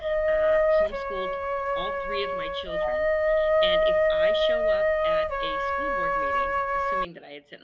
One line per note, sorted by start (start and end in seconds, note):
0.00 0.88 D#5
0.90 2.65 C#5
2.65 5.29 D#5
5.29 7.05 C#5